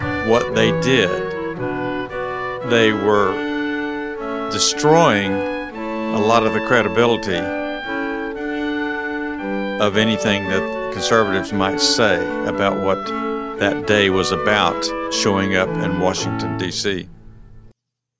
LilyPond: <<
  \new Staff \with { instrumentName = "oboe" } { \time 4/4 \tempo 4 = 115 d''4 cis''2 b'4 | d''4 e''4 fis''2 | e''4 fis''4 gis''4 a''4~ | a''2 g''2 |
fis''2 g''4 a''4~ | a''4 g''4 fis''2 | e''2 fis''8 e''8 d''4 | e''8 d''8 cis''4 b'4 a'4 | }
  \new Staff \with { instrumentName = "horn" } { \time 4/4 cis''8 b'4. ais'4 fis'4 | b'4. a'2~ a'8~ | a'2 b'4 cis''4~ | cis''2 d''4 a'4~ |
a'2 b'4 d''4 | cis''4 d''8 e''8 a'4 b'4~ | b'4 a'2 b'4~ | b'4. a'4 gis'8 e'4 | }
  \new Staff \with { instrumentName = "clarinet" } { \time 4/4 d'8 fis'8 g'8 cis'8 fis'8 e'8 d'4 | fis'4 e'4 d'2 | a4 d'2 e'4~ | e'2 d'4 e'4 |
d'2. a'4 | g'8 fis'4 e'8 d'2~ | d'4 cis'4 d'8 e'8 fis'4 | e'2 d'4 cis'4 | }
  \new Staff \with { instrumentName = "double bass" } { \time 4/4 b4 e4 fis4 b,4 | b4 cis'4 d'2 | cis'4 d'4 b4 a4~ | a2 b4 cis'4 |
d'2 g4 fis8 g8 | a4 b8 cis'8 d'8 cis'8 b8 a8 | g4 a4 d'8 cis'8 b8 a8 | gis4 a4 e4 a,4 | }
>>